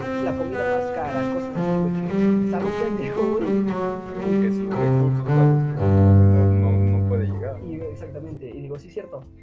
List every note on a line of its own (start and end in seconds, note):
0.00 0.53 C4
0.53 1.05 B3
1.06 1.55 C4
1.55 2.08 F3
2.08 2.61 G3
2.63 3.16 G#3
3.16 3.42 A3
3.44 3.68 G3
3.68 4.20 F#3
4.20 4.72 G3
4.74 5.27 C3
5.27 5.78 D3
5.78 7.35 G2